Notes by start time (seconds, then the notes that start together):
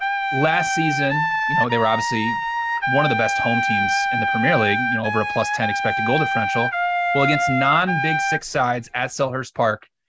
0.00 G5
1.09 A5
1.69 A#5
2.81 G5
5.03 G#5
5.60 G5
6.71 F5
7.86 G5